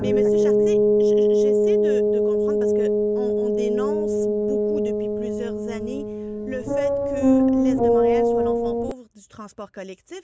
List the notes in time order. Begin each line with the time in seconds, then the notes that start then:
0.00 G#3
6.66 C#4
7.21 C4
7.77 A#3